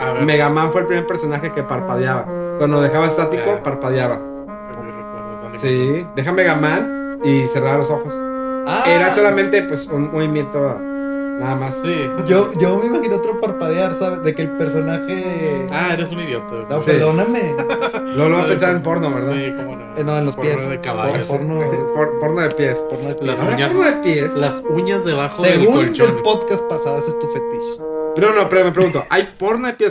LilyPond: \new Staff \with { instrumentName = "bassoon" } { \time 4/4 \tempo 4 = 67 ais4. gis8 fis8 f8 dis4 | cis4 gis2 cis'4 | ais4 c'4 cis'4 gis4 | cis'4 c'4 ais4 c'4 |
cis'4 fis4 gis4 ais4 | c'4 cis'4 gis4 f4 | ais4 dis4 dis'8 d'8 c'8 ais8 | gis4 ais2 dis4 | }